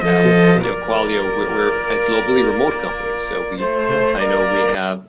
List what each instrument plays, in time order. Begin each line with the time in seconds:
0.00 cello F3 F4, violin A4, trumpet D#5
0.60 cello A#3, violin A#4, trumpet D5
3.57 cello A3, violin C5, trumpet C5
4.17 cello A#3, violin A#4, trumpet D5